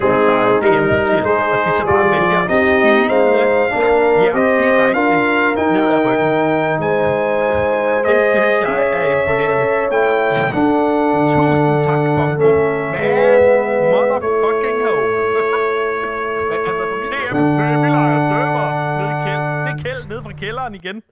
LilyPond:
<<
  \new Staff \with { instrumentName = "trumpet" } { \time 4/4 \tempo 4 = 97 gis'4 ais'4 c''4 d''4 | dis''4 f''2 dis''4 | f''4 g''2 gis''4~ | gis''4 dis''4 e''2 |
g''4 fis''2. | e''2. cis''4~ | cis''1 | fis''1 | }
  \new Staff \with { instrumentName = "horn" } { \time 4/4 dis'2 gis'2 | g'4 c''4 ais'4 c''4 | ais'2. c''4~ | c''2 cis''2~ |
cis''4 a'2.~ | a'4 b'2 a'4~ | a'1~ | a'1 | }
  \new Staff \with { instrumentName = "trombone" } { \time 4/4 c'4 dis'2 f'4 | dis'2 d'4 g'4 | f'4 dis'2.~ | dis'4 gis'2 a'4 |
e'4 d'2. | cis'4 b2 e'4~ | e'1 | d'1 | }
  \new Staff \with { instrumentName = "tuba" } { \time 4/4 gis4 g4 gis4 g8 f8 | c'4 gis4 ais4 c'4 | d'4 dis'4 dis4 gis4~ | gis2 cis'2 |
a4 d'4 d2 | a4 gis2 a4~ | a1 | d1 | }
>>